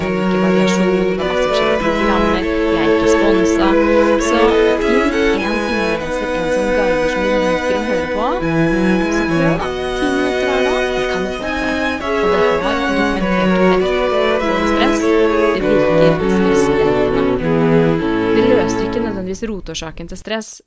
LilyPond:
<<
  \new Staff \with { instrumentName = "violin" } { \time 4/4 \tempo 4 = 100 cis''2 d''4 e''4 | cis''2 b'4 cis''8 dis''8 | e''8 fis''8 gis''4 fis''2~ | fis''2 gis''2 |
fis''2. gis''4 | e''4 fis''4 cis''4 d''4 | e''4 cis''4 b'4 a'4~ | a'4 gis'4 a'2 | }
  \new Staff \with { instrumentName = "violin" } { \time 4/4 ais'2 b'2 | a'2 b'4 a'4 | gis'8 a'8 b'2.~ | b'2.~ b'8 cis''8 |
dis''1 | cis''2 b'8 ais'8 b'4~ | b'4 a'8 gis'8 fis'2~ | fis'4 e'2. | }
  \new Staff \with { instrumentName = "viola" } { \time 4/4 fis'2. e'4~ | e'1~ | e'2 dis'2~ | dis'2 e'2 |
fis'2. dis'4 | gis'4 cis'4 fis'2 | e'2 d'4 cis'4 | d'8 cis'8 b4 cis'2 | }
  \new Staff \with { instrumentName = "cello" } { \time 4/4 fis2 b8 a8 gis4 | a2 gis4 a8 b8 | cis'4 gis8 a8 b2~ | b2 e8 fis8 gis8 e8 |
b2. c'4 | cis'8 b8 ais8 gis8 fis4 b8 a8 | gis4 a4 d8 e8 fis8 d8 | b,4 e4 a,2 | }
>>